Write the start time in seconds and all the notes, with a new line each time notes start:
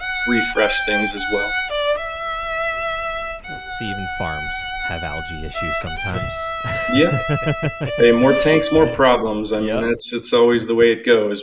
0.00 F#5
0.54 G5
1.16 F#5
1.69 D5
1.97 E5
3.43 F#5
5.54 E5
5.86 F#5
5.97 G5
6.13 E5
7.85 D5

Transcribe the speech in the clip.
refresh things as well. See, even farms have algae issues sometimes. Yeah. hey, more tanks, more problems. I mean, Yep. that's it's always the way it goes.